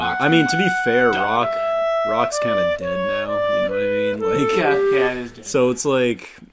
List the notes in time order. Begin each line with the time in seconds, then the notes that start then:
0.00 F#5
1.40 E5
2.31 D5
2.80 C#5
3.26 D5
3.69 B4
4.18 A4
4.63 G4